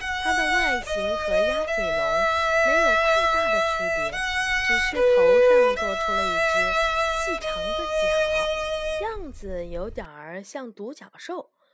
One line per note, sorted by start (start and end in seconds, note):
0.00 0.82 F#5
0.86 1.67 D#5
1.67 4.11 E5
4.11 4.94 F#5
4.95 5.76 B4
5.76 7.40 E5
7.41 9.05 D#5